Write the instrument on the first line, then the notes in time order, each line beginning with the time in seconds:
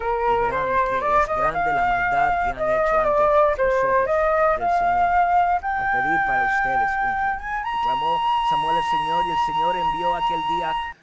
flute
0.00 A#4
0.51 C5
1.00 D5
1.27 D#5
1.53 F5
2.57 D#5
3.04 D5
3.57 C5
4.06 D#5
4.59 F5
5.61 G5
7.39 G#5
7.63 A#5